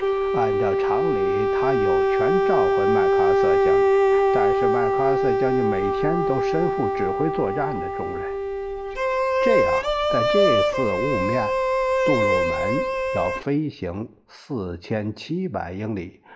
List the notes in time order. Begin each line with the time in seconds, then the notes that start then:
0.00 G4
8.95 C5
9.83 D5
10.72 C5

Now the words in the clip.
按照常理，他有权召回麦克阿瑟将军，但是麦克阿瑟将军每天都身负指挥作战的重任。这样，在这次雾面，杜鲁门要飞行四千七百英里。